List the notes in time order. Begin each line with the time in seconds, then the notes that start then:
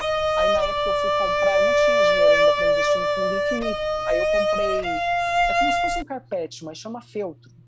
0.00 D#5
0.61 D5
3.62 D#5
4.83 F5